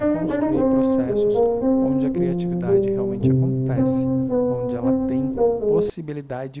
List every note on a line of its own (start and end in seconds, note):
0.00 0.26 D#4
0.29 0.41 D4
0.41 0.54 D#4
0.56 1.07 C4
1.07 1.34 G#3
1.34 1.61 A#3
1.61 2.14 C4
2.14 2.66 F3
2.66 3.20 G3
3.22 3.75 C3
3.75 4.29 C4
4.29 4.82 B3
4.82 5.36 C4
5.37 5.60 A#3
5.60 5.87 G#3